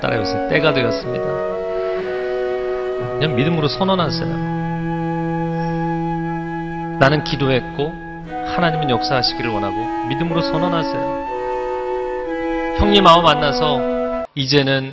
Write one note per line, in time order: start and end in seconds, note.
0.00 0.50 A#3
0.00 1.01 C#4
0.00 0.52 C#5
0.00 0.51 F#5
0.50 1.00 G#3
0.50 1.03 B4
0.50 1.01 E5
1.01 2.01 F#3
1.01 4.01 F#4
1.01 2.01 A#4
1.01 1.51 D#5
1.51 2.01 E5
2.01 3.00 B3
2.01 10.26 B4
2.01 4.00 D#5
3.00 4.00 B2
4.00 8.26 E3
4.00 8.25 E4
4.00 8.25 G#5
8.25 9.26 B3
8.25 9.25 D#4
8.25 9.27 F#5
9.25 11.25 E4
9.25 9.76 E4
9.25 10.27 G#5
9.76 10.26 D#4
10.26 11.26 C#4
10.26 11.26 C#5
10.26 12.25 A5
11.26 12.24 D#4
11.26 12.26 F#4
11.26 14.25 B4
12.24 13.24 E4
12.24 13.25 E4
12.24 13.25 G#5
13.25 14.25 B3
13.25 13.77 F#5
13.77 14.25 E5